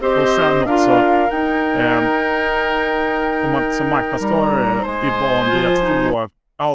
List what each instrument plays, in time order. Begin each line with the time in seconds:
0.00 bassoon C4, clarinet G4, oboe C5, flute D#5
0.65 bassoon D4, clarinet F4, oboe A#4, flute F5
1.29 clarinet D#4, bassoon D#4, flute G5
4.19 bassoon G3, flute A#5
4.82 bassoon G#3, oboe C5, flute G#5
5.47 bassoon F3, clarinet F4
5.81 clarinet D#4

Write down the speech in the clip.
Och sen också, eh, om man som marknadsförare är van vid att få